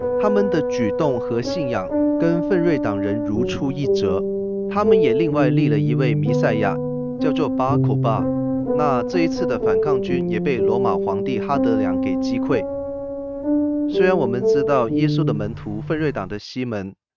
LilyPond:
\new Staff \with { instrumentName = "tuba" } { \time 4/4 \tempo 4 = 125 b2. cis'4 | d'2. fis4 | g2 a4 d4~ | d4 b2 c'4 |
c4 c'4 b4 c'8 b8 | a8 g8 f4 g2 | c'2 cis'2 | d'4 g4 a4 d4 | }